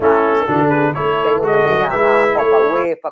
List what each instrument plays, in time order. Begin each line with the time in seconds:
0.00 tuba A3, trombone C#4, horn E4, trumpet A4
0.47 tuba D3, trombone D4, horn F#4
0.69 horn G#4, trumpet B4
0.94 tuba A3, trombone E4, horn A4, trumpet C#5
1.41 tuba G#3, trombone F#4, trumpet D#5
1.68 tuba F#3
1.89 tuba G#3, trombone E4, horn B4, trumpet E5
2.37 tuba A3, horn A4, trumpet C#5